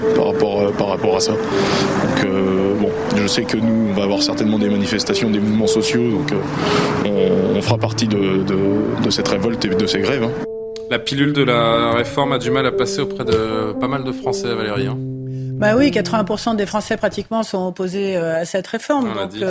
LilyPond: \new Staff \with { instrumentName = "tuba" } { \time 4/4 \tempo 4 = 118 a4 gis4 a4 g4 | c'4 b8 a8 b4 cis'4 | d'4 b4 g4 a4 | d4 gis4 a4 a,4 |
d4 d'4 b4 a4~ | a2 d4 d'8 cis'8 | b8 a8 g4 a8 b8 c'4 | g4 c2 f4 | }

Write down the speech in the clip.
par rapport, par rapport à ça. Donc, bon, je sais que nous, on va avoir certainement des manifestations, des mouvements sociaux. Donc, on, fera partie de, cette révolte et de ces grèves. Hein. La pilule de la réforme a du mal à passer auprès de pas mal de Français, Valérie. Hein. bah oui, 80% des Français pratiquement sont opposés à cette réforme.